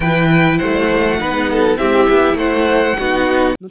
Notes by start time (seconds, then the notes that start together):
0.00 E3 E4 B4 G5
0.57 A3 C5 F#5
1.18 B3 D#4 B4
1.51 A4
1.77 C4 E4 G4 E5
2.09 B3
2.34 A3 C5 F#5
2.98 B3 D#4 F#4